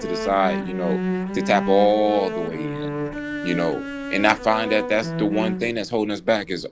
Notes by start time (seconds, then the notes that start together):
0.00 A3
0.34 G3
0.64 F#3
1.27 G3
1.89 A3
2.52 D3
3.12 D4
3.72 C#4
4.37 B3
5.02 E3
5.31 F#3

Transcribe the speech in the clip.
to the side. You know, to tap all the way in. You know, and I find that that's the one thing that's holding us back is